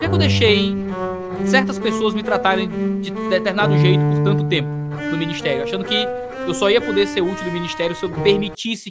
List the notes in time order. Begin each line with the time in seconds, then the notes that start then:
0.02 G2
0.44 G3
0.89 F#3
1.36 G3
1.80 A3
2.24 B3
2.50 A3
2.70 G3
3.14 A3
3.61 D3
4.97 D4
5.40 A#3
5.86 B3
6.32 C4
6.79 D4
7.23 D#4
8.16 D#3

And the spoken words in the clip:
que, que eu deixei certas pessoas me tratarem de determinado jeito por tanto tempo no ministério, achando que eu só ia poder ser útil no ministério se eu permitisse